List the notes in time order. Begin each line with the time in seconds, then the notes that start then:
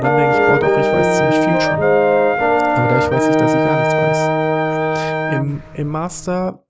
0.00 A#3 D4 A#4 F5
0.32 G#3
0.61 G3 D#4 G5
0.93 F3
1.22 D#3
1.51 C5
1.63 D5
1.76 G#3 C5 F5
2.38 A#3 D4 A#4
3.10 D#3 D#4 G5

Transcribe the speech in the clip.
dann denke ich, boah, doch, ich weiß ziemlich viel schon. Aber dadurch weiß ich, dass ich gar nichts weiß. Im, Im Master